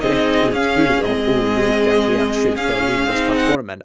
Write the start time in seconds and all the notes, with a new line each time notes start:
0.00 C4 D#4 G#4 D#5
0.51 C#4 F5
1.03 G#3 C4 D#5
2.55 C#4 F5
3.06 C4 D#4
3.35 F#5